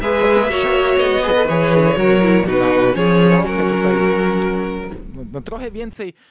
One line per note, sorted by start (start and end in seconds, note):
0.00 0.47 G#3
0.00 0.49 G#4
0.00 0.51 B4
0.00 0.98 E5
0.47 0.97 A#3
0.47 1.22 F#4
0.47 1.22 C#5
0.98 1.47 B3
0.98 1.47 D#5
1.22 1.35 G#4
1.22 1.96 B4
1.35 1.47 A4
1.47 1.96 E3
1.47 1.96 G#4
1.47 2.46 C#5
1.96 2.45 F#3
1.96 2.20 F#4
1.96 2.46 A#4
2.21 2.45 E4
2.46 2.95 B2
2.46 2.92 D#4
2.46 2.95 F#4
2.46 2.95 B4
2.92 3.43 F3
2.92 4.88 C#4
2.92 3.43 G#4
2.92 3.44 C#5
3.43 4.91 F#3
3.43 4.91 F#4
3.43 4.93 A#4